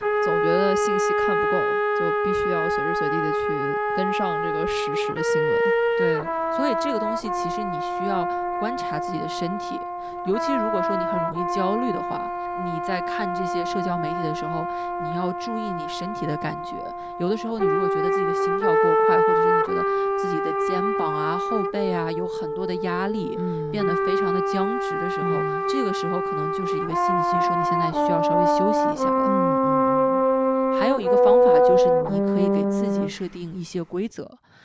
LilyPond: \new Staff \with { instrumentName = "trombone" } { \time 4/4 \tempo 4 = 58 gis'1~ | gis'4 ais'4 e'4 f'4~ | f'2 e'4 f'4~ | f'1~ |
f'4 g'4 a'4 g'4~ | g'4 a'2 g'4~ | g'2 f'4 d'4 | c'2 b4 g4 | }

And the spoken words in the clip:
总觉得信息看不够，就必须要随时随地的去跟上这个实时的新闻。对，所以这个东西其实你需要观察自己的身体，尤其如果说你很容易焦虑的话，你在看这些社交媒体的时候，你要注意你身体的感觉。有的时候，你如果觉得自己的心跳过快，或者是你觉得自己的肩膀啊、后背啊有很多的压力，嗯变得非常的僵直的时候，嗯这个时候可能就是一个信息，说你现在需要稍微休息一下了。嗯嗯嗯还有一个方法就是，你可以给自己设定一些规则，